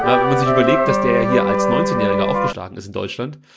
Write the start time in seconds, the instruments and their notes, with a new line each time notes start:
0.00 bassoon B3, trombone G4, saxophone D5, flute G5
0.23 flute F#5
0.44 bassoon C4, flute E5
0.64 saxophone C5
0.85 bassoon G3, flute D5
1.28 saxophone B4
2.33 trombone F4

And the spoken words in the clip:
Ja, wenn man sich überlegt, dass der ja hier als 19-Jähriger aufgeschlagen ist in Deutschland